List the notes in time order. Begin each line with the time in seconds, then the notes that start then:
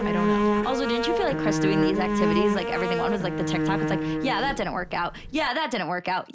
0.00 G#3
0.64 A#3
1.31 D#3
1.93 G#3
2.57 A#3
3.19 D#3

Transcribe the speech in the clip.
I don't know. Also, didn't you feel like Kris doing these activities, like everything one was like the TikTok? It's like, yeah, that didn't work out. Yeah, that didn't work out.